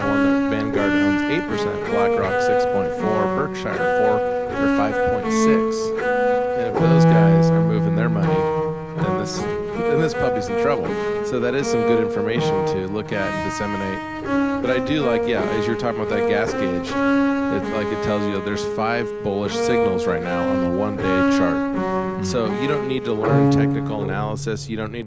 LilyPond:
\new Staff \with { instrumentName = "double bass" } { \time 4/4 \tempo 4 = 80 cis'4 d'4 gis8 ais8 b4 | fis4 b4 cis'8 b8 a4 | b4 e2 dis4 | fis8 gis8 ais8 b8 ais8 gis4 ais8~ |
ais8 dis4 dis'4. cis'8 c'8 | ais8 gis4 ais8 c'8 cis'4 gis8~ | gis2 ais4 c'4 | cis'4 fis4 gis4 cis4 | }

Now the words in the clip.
one that Vanguard owns eight percent, BlackRock six point four, Berkshire four or five point six, and if those guys are moving their money, then this then this puppy's in trouble. So that is some good information to look at and disseminate. But I do like, yeah, as you're talking about that gas gauge, it's like it tells you there's five bullish signals right now on the one day chart. Mm-hmm. So you don't need to learn technical analysis. You don't need